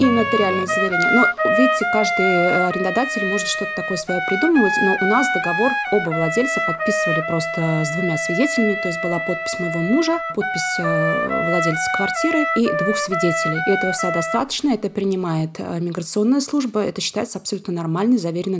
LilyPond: \new Staff \with { instrumentName = "trumpet" } { \time 4/4 \tempo 4 = 133 cis''4. dis''8 f''4 dis''4 | f''2 dis''2~ | dis''4 fis''4 gis''4 fis''4 | gis''4 fis''8 e''4. dis''4 |
e''1~ | e''2. fis''4 | d''4 e''4 fis''4 e''4 | d''4 e''4 fis''4 e''4 | }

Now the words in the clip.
И да, нотариальное да. заверение. Но, видите, каждый э, арендодатель может что-то такое свое придумывать, но у нас договор оба владельца подписывали просто с двумя свидетелями, то есть была подпись моего мужа, подпись э, владельца квартиры и двух свидетелей. И этого вся достаточно, это принимает э, миграционная служба, это считается является абсолютно нормальный заверенный